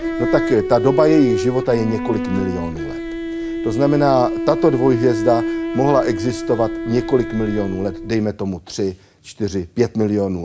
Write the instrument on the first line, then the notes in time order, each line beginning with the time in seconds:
viola
0.00 E4
0.56 F#4
1.66 B3
2.77 E4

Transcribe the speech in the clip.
no tak ta doba jejich života je několik milionů let. To znamená, tato dvojhvězda mohla existovat několik milionů let, dejme tomu 3, 4, 5 milionů